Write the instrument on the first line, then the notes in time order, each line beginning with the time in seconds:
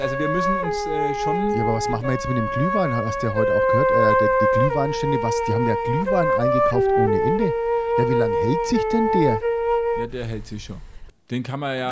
flute
0.00 C#5
0.63 G#4
2.02 C#5
3.35 C5
4.69 A#4
6.06 C5
6.38 D5
6.73 G4
7.06 A4
7.38 A#4
8.72 A4
9.41 A#4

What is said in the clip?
Also wir müssen uns äh, schon. Ja, aber was machen wir jetzt mit dem Glühwein? Hast du ja heute auch gehört? Äh, der, die Glühweinstände, was, die haben ja Glühwein eingekauft ohne Ende. Ja, wie lange hält sich denn der? Ja, der hält sich schon. Den kann man ja.